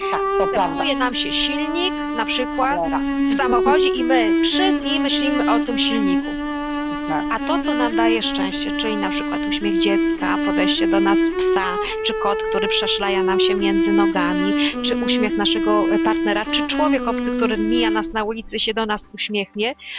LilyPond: \new Staff \with { instrumentName = "viola" } { \time 4/4 \tempo 4 = 106 g'4 cis'4 d'2~ | d'4 cis'4 fis'4 e'4 | d'8 cis'8 d'4 cis'4 d'4~ | d'4 cis'8 d'8 e'8 cis'8 d'4~ |
d'4 e'4 d'4 e'4 | fis'8 gis'8 a'2 fis'4 | e'4 d'4 b4 e'4~ | e'4 d'8 cis'8 b4 e'4 | }